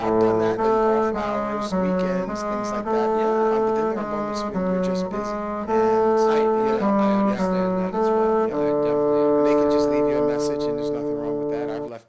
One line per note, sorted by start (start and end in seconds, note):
0.00 0.55 A2
0.57 1.12 A3
1.12 1.69 G#3
1.70 2.26 F#3
2.26 2.83 G#3
2.84 3.94 A3
3.94 4.51 G#3
4.53 5.09 F#3
5.10 5.66 G#3
5.66 6.79 A3
6.79 7.36 G3
7.37 7.91 F#3
7.91 8.48 A3
8.50 11.88 D3